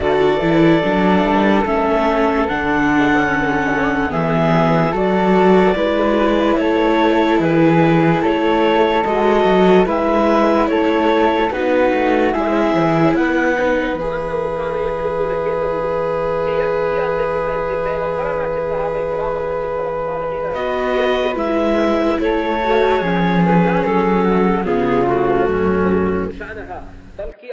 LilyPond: <<
  \new Staff \with { instrumentName = "clarinet" } { \time 4/4 \tempo 4 = 73 d''2 e''4 fis''4~ | fis''4 e''4 d''2 | cis''4 b'4 cis''4 dis''4 | e''4 cis''4 b'4 e''4 |
fis''4 e''2.~ | e''1~ | e''4 dis''4 e''4 cis''4~ | cis''8 b'8 a'4 gis'8 fis'4. | }
  \new Staff \with { instrumentName = "flute" } { \time 4/4 a'1~ | a'4 gis'4 a'4 b'4 | a'4 gis'4 a'2 | b'4 a'4 fis'4 gis'4 |
b'1~ | b'1~ | b'2. a'4 | gis'4. fis'8 f'4 cis'4 | }
  \new Staff \with { instrumentName = "viola" } { \time 4/4 fis'8 e'8 d'4 cis'4 d'4 | cis'4 b4 fis'4 e'4~ | e'2. fis'4 | e'2 dis'4 e'4~ |
e'8 dis'8 gis'2.~ | gis'1~ | gis'4 fis'4 e'4. fis'8 | cis'2 b8 a4. | }
  \new Staff \with { instrumentName = "cello" } { \time 4/4 d8 e8 fis8 g8 a4 d4~ | d4 e4 fis4 gis4 | a4 e4 a4 gis8 fis8 | gis4 a4 b8 a8 gis8 e8 |
b4 e2.~ | e1~ | e4 b4 gis4 a4 | f4 fis4 cis4 fis,4 | }
>>